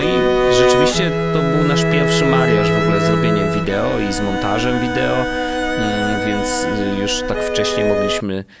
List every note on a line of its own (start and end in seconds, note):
0.00 0.92 B3
0.00 0.90 F#4
0.00 8.20 B4
0.00 0.91 D#5
0.90 3.66 E3
0.90 3.63 G#4
0.90 3.66 E5
3.65 8.20 B3
3.65 7.29 D#4
3.65 7.32 F#5
7.30 8.20 G#4
7.30 8.20 D#5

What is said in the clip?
i rzeczywiście to był nasz pierwszy mariaż w ogóle z robieniem wideo i z montażem wideo. Mm, więc y, już tak wcześnie mogliśmy